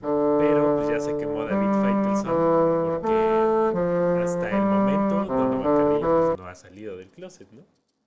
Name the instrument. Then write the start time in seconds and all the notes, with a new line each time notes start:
bassoon
0.02 D3
1.49 G3
2.24 E3
3.02 A3
3.73 F3
4.50 G3
5.27 C3
5.62 D3
6.00 E3